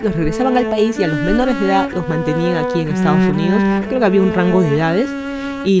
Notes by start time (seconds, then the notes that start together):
0.01 A3
0.95 D4
1.42 C#4
1.91 B3
2.88 F#3
3.34 G3
3.85 A3
4.79 C#4